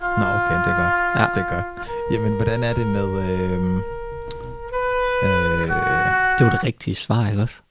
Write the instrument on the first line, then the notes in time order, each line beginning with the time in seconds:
oboe
0.00 F4
1.86 A#4
4.71 B4
5.68 F#4